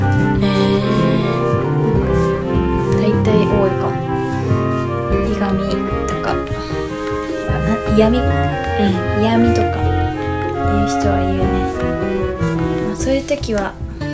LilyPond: <<
  \new Staff \with { instrumentName = "flute" } { \time 4/4 \tempo 4 = 148 g'8 a'8 ais'4 c''4 d''4 | ais'4 c''4 a'4 ais'4 | a'4 g'2 dis''4 | d''4 dis''2.~ |
dis''4 c''4 dis''2 | f''4 g''4 gis''4 f''4 | fis''4 gis''4 f''2 | fis''4 dis''4 cis''4 b'4 | }
  \new Staff \with { instrumentName = "clarinet" } { \time 4/4 d'4 g'4 f'2~ | f'4 g'4 f'4. e'8 | f'2 e'4 f'4~ | f'4 g'4 gis'2~ |
gis'8 g'8 gis'4 c''2 | cis''2 dis''4 ais'4~ | ais'4 gis'2. | fis'4. b'4 ais'8 fis'4 | }
  \new Staff \with { instrumentName = "viola" } { \time 4/4 ais8 c'8 d'4 c'4 ais4~ | ais8 a8 g4 c'4 ais4 | c'1 | ais2 c'8 cis'8 dis'8 f'8 |
dis'2~ dis'8 gis'4.~ | gis'4 ais'4 gis'4 f'4 | dis'2 cis'2~ | cis'4 b8 fis'4 e'8 dis'4 | }
  \new Staff \with { instrumentName = "double bass" } { \time 4/4 g2 a4 ais4 | d4 e4 f4 g4 | a8 ais8 c'2 a4 | ais4 g4 gis8 ais8 c'8 cis'8 |
dis'8 dis8 gis2. | cis'4 c'8 ais8 c'4 d'4 | dis'4 c'4 cis'2 | ais4 b4 fis4 b,4 | }
>>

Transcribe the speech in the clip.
え大体多いかも。いがみとか。な嫌味ー、うん。嫌味とか。言う人は言うね、まあ、そういう時は